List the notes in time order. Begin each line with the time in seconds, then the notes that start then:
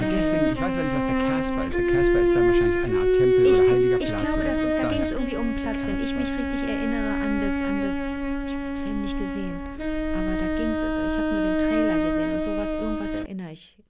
0.00 D#4
0.55 C4
1.72 F4
2.87 F#4
4.00 D#4
5.17 C#4
9.78 D#4